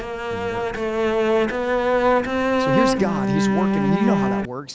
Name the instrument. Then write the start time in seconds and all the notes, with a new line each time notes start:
cello
0.00 A#3
0.74 A3
1.50 B3
2.25 C4
2.97 G3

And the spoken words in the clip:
and the earth. So here's God. He's working, and you know how that works.